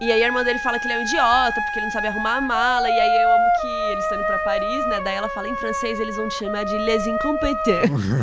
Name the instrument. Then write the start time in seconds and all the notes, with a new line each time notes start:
flute
0.00 G#5
2.51 F#5
2.87 F5
3.57 D#5
4.98 C#5
6.43 D#5